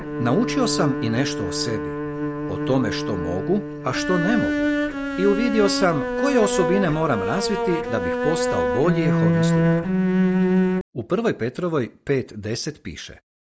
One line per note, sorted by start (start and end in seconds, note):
0.00 3.92 D3
3.92 4.90 D4
4.91 5.88 C#4
5.88 6.87 B3
6.91 7.84 A#3
7.84 8.83 B3
8.84 9.83 E3
9.83 10.81 F#3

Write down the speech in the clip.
naučio sam i nešto o sebi, o tome što mogu, a što ne mogu. I uvidio sam koje osobine moram razviti da bih postao bolji Jehovin sluga. U prvoj Petrovoj 5.10 piše